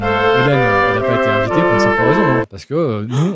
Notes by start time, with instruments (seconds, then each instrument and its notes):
0.00 bassoon A3, clarinet A4, oboe C5, flute F5
0.51 bassoon B3, clarinet G4, oboe D5
0.98 bassoon C4, oboe C5, flute E5
1.45 bassoon F3, clarinet F4, oboe A4, flute D5
1.72 bassoon G3
1.95 bassoon A3, clarinet E4, flute C5